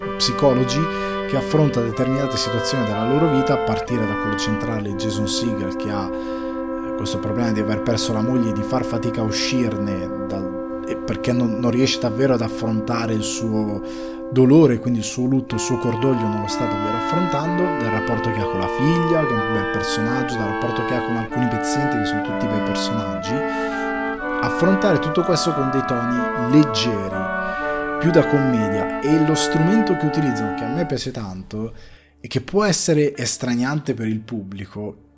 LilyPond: <<
  \new Staff \with { instrumentName = "flute" } { \time 4/4 \tempo 4 = 62 d''2 e''4 f''4 | g''1~ | g''1~ | g''1 |
a''1 | g''2 fis''4 e''4~ | e''4 d''2 cis''4 | d''4 e''4 fis''2 | }
  \new Staff \with { instrumentName = "oboe" } { \time 4/4 b'2 c''2 | d''4 c''2.~ | c''1~ | c''1~ |
c''4 e''4 a'4 d''4~ | d''4 cis''4 a'4 b'4 | a'8 g'8 fis'4 e'2 | fis'4 g'8 a'2~ a'8 | }
  \new Staff \with { instrumentName = "clarinet" } { \time 4/4 g'2. a'4 | d'4 e'2.~ | e'1~ | e'1 |
f'4 e'4 f'2 | e'8 d'8 e'4 d'2 | cis'4 d'4 b4 a4~ | a8 d'4 cis'8 d'4 cis'4 | }
  \new Staff \with { instrumentName = "bassoon" } { \time 4/4 g2 c'8 b8 a4 | b4 c'2.~ | c'1~ | c'1 |
f'8 e'8 d'8 cis'8 d'8 c'8 ais4~ | ais4 a4 d'4 g4 | a4 b4 gis4 a4 | fis8 d8 a4 d2 | }
>>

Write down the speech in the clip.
psicologi che affronta determinate situazioni della loro vita, a partire da quello centrale Jason Siegel che ha eh, questo problema di aver perso la moglie e di far fatica a uscirne dal, perché non, non, riesce davvero ad affrontare il suo dolore, quindi il suo lutto, il suo cordoglio non lo sta davvero affrontando, del rapporto che ha con la figlia, che è un bel personaggio, del rapporto che ha con alcuni pezzenti che sono tutti bei personaggi. Affrontare tutto questo con dei toni leggeri, più da commedia e lo strumento che utilizzano, che a me piace tanto e che può essere estraniante per il pubblico,